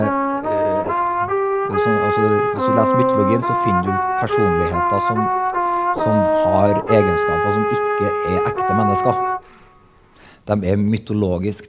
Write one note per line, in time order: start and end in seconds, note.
0.00 0.43 C#4
0.43 0.86 D#4
0.88 1.28 F4
1.28 1.71 G4
1.73 2.56 G#4
2.56 3.41 C4
3.41 3.84 F4
3.85 4.27 F#4
4.28 4.71 G#4
4.73 5.15 F4
5.15 5.54 F#4
5.54 5.96 F4
5.98 6.84 D#4
6.88 8.56 G#4
8.56 9.41 F#4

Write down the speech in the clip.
eh, sånn, altså, Hvis du leser mytologien, så finner du personligheter som, som har egenskaper som ikke er ekte mennesker. De er mytologiske.